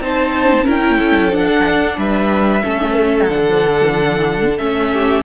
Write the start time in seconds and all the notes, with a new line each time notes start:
0.00 C4 D#4 C5 A5
0.64 C#4 E4 A#4 G5
0.98 A4
1.31 D4 F#5
1.97 G3 B4 E5
2.62 A3 C#4 A4
3.27 D3 D4 F#5
4.58 A3 C#4 E5
4.92 G4